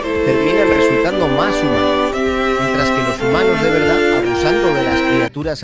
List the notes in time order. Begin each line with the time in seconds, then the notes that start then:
0.00 A3 E4 A4 C5
1.07 B3 D4 G4 D5
2.12 C4 E5
3.18 A3 A4 F5
3.67 D4
3.75 F4
4.24 A#3 A#4 G5
4.75 C4 E4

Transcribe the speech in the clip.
terminan resultando más humanos, mientras que los humanos de verdad, abusando de las criaturas